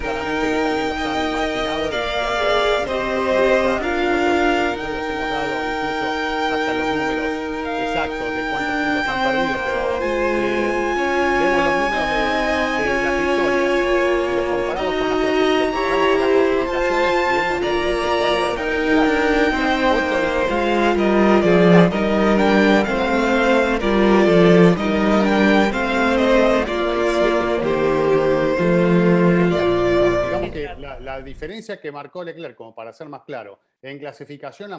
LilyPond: <<
  \new Staff \with { instrumentName = "violin" } { \time 4/4 \tempo 4 = 63 g''2 f''4 dis''4 | f''4 g''2. | f''8 g''2 gis''4.~ | gis''2.~ gis''8 ais''8~ |
ais''4. a''4 ais''4 g''8~ | g''4. f''8 dis''8 d''8 dis''8 g''8 | f''4 d''4 dis''8 g''8 f''8 dis''8 | d''4 c''2 d''4 | }
  \new Staff \with { instrumentName = "violin" } { \time 4/4 ais'4 dis''4 d''4 c''4 | ais'1~ | ais'4. c''2 cis''8~ | cis''8 dis''4 cis''2 dis''8~ |
dis''8 cis''8 c''4. d''4 ais'8~ | ais'8 c''4. ais'8 gis'8 ais'4 | c''4 ais'8 a'8 ais'4 c''4 | f'4 g'4 f'2 | }
  \new Staff \with { instrumentName = "viola" } { \time 4/4 dis'4 ais'4. gis'8 g'4 | f'4 dis'2.~ | dis'2~ dis'8 f'4.~ | f'8 dis'4 f'2 fis'8~ |
fis'8 g'4 f'2 dis'8~ | dis'4. f'4. dis'8 d'8 | c'4 f'4 dis'8 d'8 c'4 | ais2 a4 f4 | }
  \new Staff \with { instrumentName = "cello" } { \time 4/4 dis'2 ais4 c'4 | d'4 dis'2.~ | dis'4 d'8 c'8 ais8 gis4 cis'8~ | cis'8 c'4 cis'4 ais4 dis'8~ |
dis'8 e'4 f'4 ais4 dis'8 | d'8 c'8 ais8 gis8 g8 f8 g4 | a4 g8 f8 g4 a4 | ais4 dis4 f4 ais,4 | }
>>